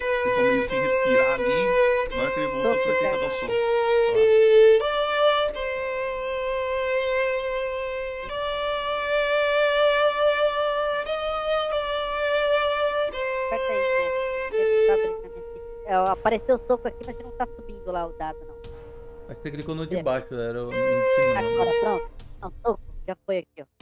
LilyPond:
\new Staff \with { instrumentName = "violin" } { \time 4/4 \tempo 4 = 87 b'4 c''4 b'4 c''4~ | c''4 ais'4 a'4 d''4 | c''1 | d''1 |
dis''4 d''2 c''4~ | c''4 a'4 ais'2~ | ais'1~ | ais'2 c''4 ais'4 | }